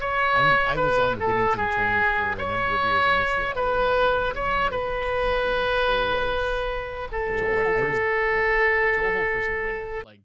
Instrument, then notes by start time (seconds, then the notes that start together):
oboe
0.00 C#5
0.76 B4
1.19 A4
1.56 G#4
2.38 C#5
3.55 B4
4.35 C#5
4.71 B4
7.11 A4